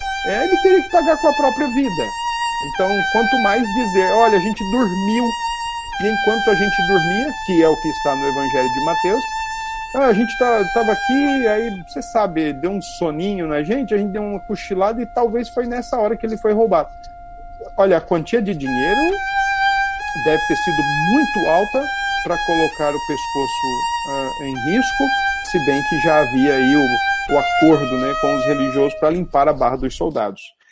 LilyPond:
\new Staff \with { instrumentName = "violin" } { \time 4/4 \tempo 4 = 66 g''4 a''4 ais''4 g''4 | a''4 ais''4. g''4. | a''2. g''4~ | g''4 f''2.~ |
f''1~ | f''8 gis''8 g''4 gis''2 | g''8 gis''8 ais''2 g''4 | gis''4 g''4 f''8 dis''4. | }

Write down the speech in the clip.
é, ele teria que pagar com a própria vida. Então, quanto mais dizer, olha, a gente dormiu, e enquanto a gente dormia, que é o que está no Evangelho de Mateus, ah, a gente estava tá, aqui, aí você sabe, deu um soninho na gente, a gente deu uma cochilada e talvez foi nessa hora que ele foi roubado. Olha, a quantia de dinheiro deve ter sido muito alta para colocar o pescoço uh, em risco, se bem que já havia aí o, o acordo né, com os religiosos para limpar a barra dos soldados.